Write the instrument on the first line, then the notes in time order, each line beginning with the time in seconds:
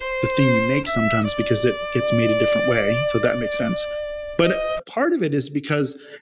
violin
0.00 C5
0.85 E5
1.23 D5
4.41 D#5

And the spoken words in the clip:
the thing you make sometimes because it gets made a different way. So that makes sense. But part of it is because